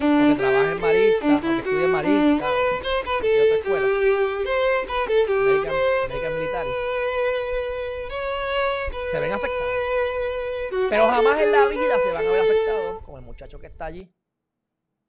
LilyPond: \new Staff \with { instrumentName = "violin" } { \time 4/4 \tempo 4 = 148 d'4 g'4 a'4 d'8 e'8 | fis'4 d'4 b'4 c''8 b'8 | a'4 g'2 c''4 | b'8 a'8 g'4 c''4 b'4~ |
b'1 | cis''2 b'2~ | b'2~ b'8 fis'8 b'8 a'8 | gis'4 b'4 a'2 | }